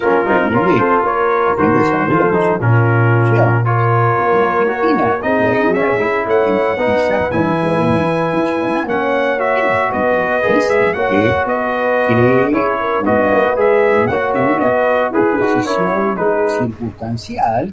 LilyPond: <<
  \new Staff \with { instrumentName = "trumpet" } { \time 4/4 \tempo 4 = 115 ais'4. c''8 cis''4 c''4~ | c''4 ais'2 cis''4~ | cis''2 dis''4 e''4 | fis''2 gis''2~ |
gis''4 fis''4 e''4 dis''4~ | dis''8 e''8 fis''4 dis''2 | cis''4 dis''4 e''4 fis''8 e''8 | dis''4 b'4 cis''4 b'4 | }
  \new Staff \with { instrumentName = "horn" } { \time 4/4 f'4 ais'8 a'8 ais'2 | a'4 f'2 ais'4~ | ais'2 gis'2 | cis''4 b'2.~ |
b'4 cis''2 b'4~ | b'4 cis''4 b'2 | gis'8 ais'8 b'2 cis''4 | b'4 gis'4 ais'8 g'8 gis'4 | }
  \new Staff \with { instrumentName = "trombone" } { \time 4/4 cis'8 dis'8 f'2 fis'4 | f'8 dis'8 cis'2 f'4~ | f'4 fis'4 dis'4 cis'8 e'8~ | e'4 dis'4 e'2~ |
e'4 cis'4 fis'2 | gis'4 fis'2. | e'4 fis'4 gis'4 fis'4~ | fis'4 gis'8 fis'8 e'4 dis'4 | }
  \new Staff \with { instrumentName = "tuba" } { \time 4/4 ais8 c'8 cis'8 c'8 ais4 dis4 | f4 ais,2. | ais2 c'4 cis'4 | a4 b4 e2 |
e'4 ais2 b4 | ais8 gis8 ais4 b2 | cis'4 b8 ais8 gis4 ais4 | b4 e'8 dis'8 cis'4 gis4 | }
>>